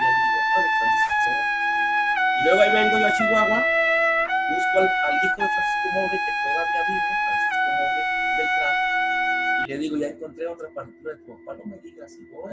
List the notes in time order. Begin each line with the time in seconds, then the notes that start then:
0.00 A5
1.09 G#5
2.16 F#5
3.19 E5
4.28 F#5
5.39 G#5
7.50 F#5